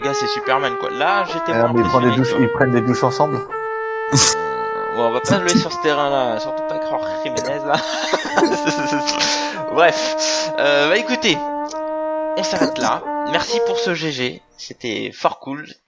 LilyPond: \new Staff \with { instrumentName = "trombone" } { \time 4/4 \tempo 4 = 138 gis'4 g'4. f'8 e'4 | f'4 ais'4 g'2 | a'1~ | a'4 f'4 dis'2~ |
dis'2. d'4~ | d'2 dis'2~ | dis'2 d'4 dis'4~ | dis'2 d'4 ais4 | }